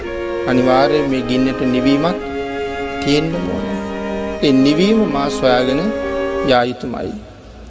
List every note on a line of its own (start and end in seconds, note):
0.00 1.09 A#3
0.00 1.09 F4
0.00 1.10 A#4
0.00 1.09 C#5
1.09 2.20 C4
1.09 2.21 D#4
1.09 3.30 G#4
1.09 2.18 D#5
2.20 3.29 C#4
2.20 4.40 C#4
2.20 3.29 F5
3.30 4.39 G3
3.30 4.40 A#4
3.30 5.46 D#5
4.39 5.48 G#3
4.39 5.45 C4
4.39 6.01 G#4
5.45 6.53 A#3
5.45 6.53 C#4
5.45 6.53 C#5
6.01 6.53 G4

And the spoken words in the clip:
නම් අනිවාර්යයෙන් මේ ගින්නට නිවීමක් තියෙන්න ඕනේ. ඒ නිවීම මා සොයාගෙන යා යුතුමයි.